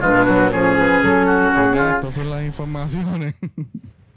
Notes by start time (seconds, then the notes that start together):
0.00 G#3 D4 F4 B4
0.25 F#3 F#4
0.50 F3 C#4 G#4 C#5
0.78 B4
1.02 F#3 A4
1.26 F#4
1.52 C#3 G#4
1.77 F4